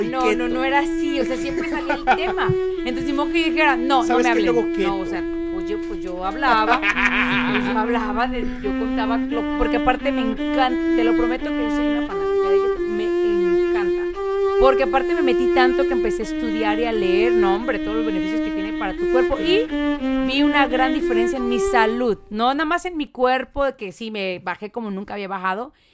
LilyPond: \new Staff \with { instrumentName = "viola" } { \time 4/4 \tempo 4 = 87 e'2. fis'4 | e'1~ | e'4 dis'4 b2~ | b8 c'4 d'4 c'8 d'8 e'8~ |
e'8 d'4 g'4 f'4.~ | f'8 g'4 f'2 dis'8~ | dis'8 f'4 dis'2 f'8 | dis'8 d'8 c'8 d'8 dis'8 f'8 g'4 | }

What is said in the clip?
No, keto". no, no era así. O sea, siempre salía el tema. Entonces, ni modo que dijera, no, no ¿Sabes me keto. No, o sea, pues yo, pues yo hablaba. pues yo hablaba, de, yo contaba, lo- porque aparte me encanta, te lo prometo que soy una fanática de keto. Me encanta. Porque aparte me metí tanto que empecé a estudiar y a leer, no, hombre, todos los beneficios que tiene para tu cuerpo. Y vi una gran diferencia en mi salud. No nada más en mi cuerpo, que sí me bajé como nunca había bajado,